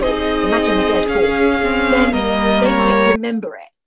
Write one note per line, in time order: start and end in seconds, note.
0.00 1.05 C4
0.00 1.06 D#4
0.00 2.12 G#4
0.00 1.07 D#5
1.06 1.59 C#4
1.06 2.12 C#4
1.06 2.13 F5
1.62 2.12 C4
2.12 3.16 G3
2.12 3.16 A#3
2.12 3.16 A#4
2.12 2.64 D#5
2.64 3.16 C#5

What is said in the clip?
or imagine the dead horse, then they might remember it.